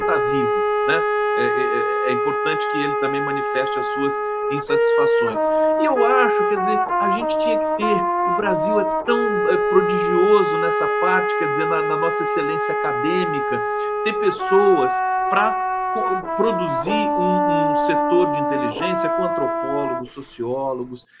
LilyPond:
\new Staff \with { instrumentName = "trombone" } { \time 4/4 \tempo 4 = 96 gis'1~ | gis'2.~ gis'8 ais'8~ | ais'8 dis'4 gis'4 fis'8 f'8 dis'8~ | dis'8 f'4 dis'4 gis'4.~ |
gis'1~ | gis'2. fis'4~ | fis'2 e'4 d'4~ | d'2 e'2 | }